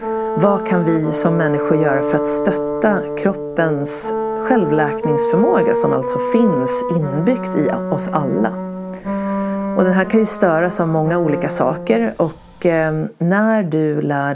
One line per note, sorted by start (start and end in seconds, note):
0.00 1.00 A3
1.00 4.00 D3
4.02 5.00 A3
5.00 5.99 A#3
5.99 6.99 B3
7.00 9.00 F#3
9.04 10.01 G3
10.01 11.01 G#3
11.04 12.04 F3